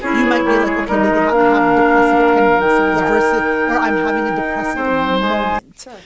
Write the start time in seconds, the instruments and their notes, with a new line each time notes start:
0.00 bassoon C#4, clarinet E4, oboe G#4, flute C#5
0.23 bassoon B3
0.44 bassoon A#3, oboe G4
0.65 bassoon G#3, oboe G#4
0.87 bassoon G3, clarinet D#4, oboe A#4, flute D#5
1.09 bassoon G#3
1.29 bassoon A#3, clarinet D4, flute F5
2.58 bassoon D#3, clarinet D#4, flute G5
4.35 bassoon D#4
4.75 bassoon C4, oboe C5
5.20 bassoon G#3, flute G#5